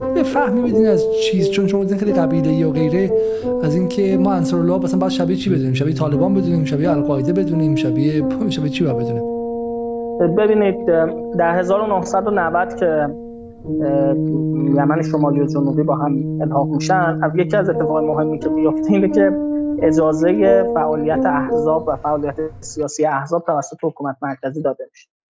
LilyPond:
\new Staff \with { instrumentName = "tuba" } { \time 4/4 \tempo 4 = 88 c'8 b8 a4 g4 c'4 | b8 a8 b4 c'2 | c4 c'4 d'4 dis'4 | c'4 ais2.~ |
ais1 | dis1~ | dis2 ais4 dis'4 | d'4 dis'4 ais4 c'8 ais8 | }